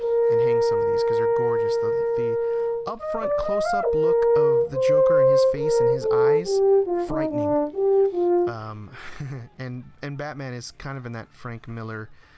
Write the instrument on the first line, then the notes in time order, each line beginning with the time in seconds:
horn
0.00 A#4
2.99 D#5
3.21 D5
3.43 D#5
3.64 F5
3.83 A#4
4.73 C5
5.56 A#4
6.01 A4
6.44 G4
6.86 F4
7.08 D#4
7.30 D4
7.73 G4
8.12 F4